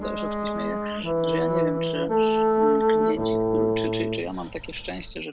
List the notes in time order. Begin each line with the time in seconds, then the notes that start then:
0.00 G#3
1.02 E3
2.08 A3
3.15 A2